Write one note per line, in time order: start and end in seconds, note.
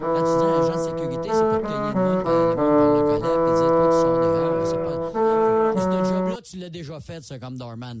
0.00 1.26 E3
1.26 1.58 A3
1.62 1.93 G#3
1.93 2.23 F#3
2.23 2.55 E3
2.55 3.19 D3
3.20 5.11 E3
5.13 5.74 A3
5.74 6.36 F#3